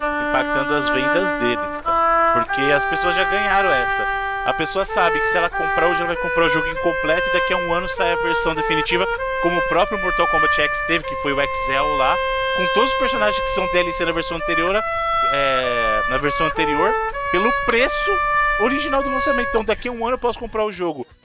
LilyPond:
\new Staff \with { instrumentName = "oboe" } { \time 4/4 \tempo 4 = 98 d'2. e'4 | g'1 | a'4 g'4 b'4 c''4~ | c''4 ais'4 a'8 ais'8 c''4 |
d''2 c''2~ | c''2.~ c''8 d''8 | e''4. d''4 cis''8 a'4 | cis''4 d''2 cis''4 | }